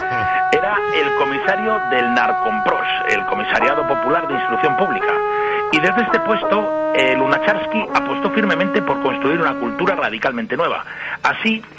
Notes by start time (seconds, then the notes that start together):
0.00 F#4
0.72 G#4
1.43 F#4
3.61 E4
4.31 F#4
5.00 G#4
5.74 F#4
6.08 E4
6.43 D#4
7.88 C#4